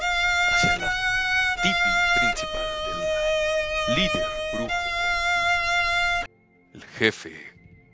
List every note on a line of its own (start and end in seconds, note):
0.00 0.78 F5
0.78 1.56 F#5
1.57 2.34 F5
2.35 4.68 D#5
4.68 6.23 F5